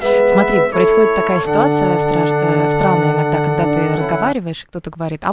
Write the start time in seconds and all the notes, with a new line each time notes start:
0.00 G#3 B3 B4 E5
0.71 A3 E4 A4 C#5
1.44 D3 D4 F#5
3.62 D4
3.98 C#4 E4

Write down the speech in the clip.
Смотри, происходит такая ситуация страш- э, странная иногда, когда ты разговариваешь, и кто-то говорит, а